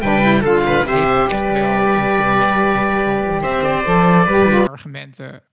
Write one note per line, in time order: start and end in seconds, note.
0.00 0.44 G3
0.00 0.22 D4
0.00 0.41 B4
0.00 0.43 G5
0.22 0.43 E4
0.41 0.84 D3
0.41 0.86 F4
0.41 0.62 A4
0.41 0.87 F5
0.66 0.87 B4
0.84 1.26 C3
0.84 3.84 G4
0.84 1.29 C5
0.84 1.29 E5
1.29 3.43 G3
1.29 3.41 B4
1.29 3.42 D5
3.42 3.85 C4
3.42 4.25 C5
3.42 3.63 E5
3.63 4.67 D5
3.84 4.27 F3
3.84 4.27 A4
4.25 4.67 G3
4.25 4.48 G4
4.25 4.67 B4
4.48 4.67 F4